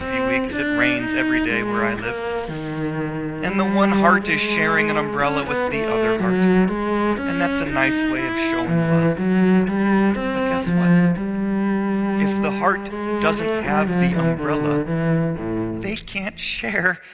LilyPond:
\new Staff \with { instrumentName = "cello" } { \time 4/4 \tempo 4 = 121 c'4 d'4 dis'4 gis4 | ais4 dis2 g4~ | g8 gis2 cis'8 b8 a8~ | a8 fis4 gis4 cis'4 dis'8~ |
dis'8 e'4 e4 fis4 g8~ | g8 c'4 f4 g4.~ | g2 gis4 a8 g8 | f8 e8 d4 e4 a,4 | }